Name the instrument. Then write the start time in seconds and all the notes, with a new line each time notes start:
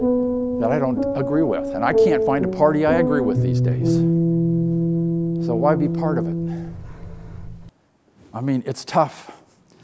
tuba
0.00 B3
0.96 C#4
1.91 A3
2.38 F#3
2.89 B3
3.34 B2
3.80 E3